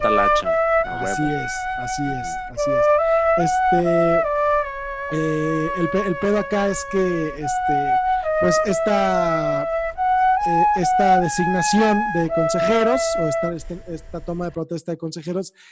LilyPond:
\new Staff \with { instrumentName = "flute" } { \time 4/4 \tempo 4 = 142 d''4 e''4 fis''2~ | fis''2 d''4 e''4 | fis''4 e''4 d''4 cis''4~ | cis''1~ |
cis''4. fis''2 dis''8~ | dis''8 e''2. fis''8~ | fis''8 gis''4 fis''4 gis''4.~ | gis''4 e''2. | }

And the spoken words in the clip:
talacha. A Así huevo. es, así es, así es. Este, eh, el, el pedo acá es que, este, pues esta, eh, esta designación de consejeros o esta, esta, esta toma de protesta de consejeros